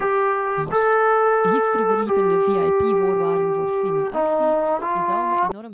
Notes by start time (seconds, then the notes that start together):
0.00 G4
0.71 A4
2.06 G4
4.13 D#4
4.81 F4